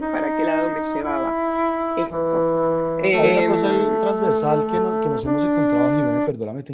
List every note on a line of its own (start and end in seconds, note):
0.00 1.04 D#4
1.04 2.09 E4
2.10 3.12 E3
3.12 5.22 A3
5.24 6.29 D4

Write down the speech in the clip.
para qué lado me llevaba esto. Hay una cosa ahí em, transversal que nos, que nos hemos encontrado, Jimena, perdóname, te